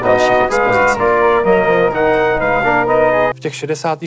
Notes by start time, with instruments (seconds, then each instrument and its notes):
0.00 bassoon B3, trombone D#4, flute F#4, trumpet D#5
0.49 bassoon G#3, trombone G#4, flute B4, trumpet F5
0.73 trombone F#4
0.94 bassoon A#3, trombone F4, flute A#4, trumpet D5
1.43 bassoon F#3, trombone A#3, trumpet D#5
1.67 bassoon F3
1.91 bassoon D#3, trombone D#4, trumpet F#5
2.38 bassoon G#3, flute B4, trumpet F5
2.63 bassoon A#3, trombone D4, flute A#4
2.85 bassoon B3, trombone D#4, trumpet D#5
3.12 flute G#4